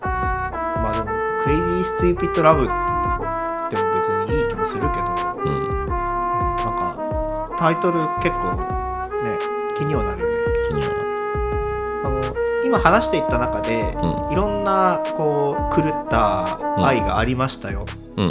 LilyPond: \new Staff \with { instrumentName = "trombone" } { \time 4/4 \tempo 4 = 112 fis'4 e'4 a'2 | g'4 f'4 e'4 a'4 | ais'8 a'16 g'16 f'4 g'4 f'4~ | f'4 dis'4 f'2 |
fis'4 gis'2 ais'4 | gis'2. ais'4 | dis'2 d'4 dis'4~ | dis'4 d'4 dis'4 d'4 | }